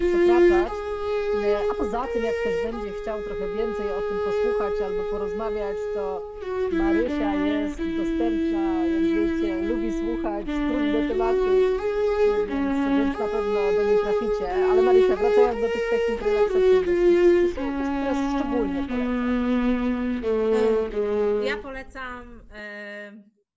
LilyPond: \new Staff \with { instrumentName = "viola" } { \time 4/4 \tempo 4 = 89 f'4 gis'2 ais'4 | gis'1~ | gis'4. fis'8 e'8 d'4 e'8~ | e'2.~ e'8 d'8~ |
d'8 fis'4 gis'4 cis'4 gis'8~ | gis'4. fis'4 gis'8 ais'4 | gis'8 fis'8 f'4 cis'2 | b2 a4 gis4 | }